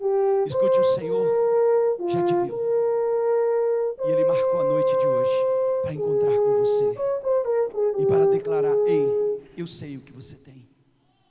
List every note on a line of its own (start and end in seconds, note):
0.00 0.49 G4
0.50 1.00 C5
1.00 1.98 A#4
1.98 2.48 F4
2.49 3.97 A#4
3.98 5.95 C5
5.95 6.95 G#4
6.96 7.21 C#5
7.23 7.45 C5
7.45 7.69 A#4
7.73 7.93 G#4
7.93 8.42 G4
8.42 9.41 G#4